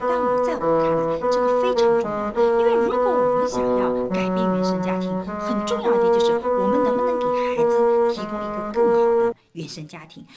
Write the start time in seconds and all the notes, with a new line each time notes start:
0.00 B3
0.59 E3
1.20 B3
1.74 A#3
2.03 G#3
2.34 A#3
2.90 B3
3.51 B2
4.09 F#3
5.26 G#3
5.82 A#3
6.41 B3
7.55 A#3
8.16 G#3
8.74 A#3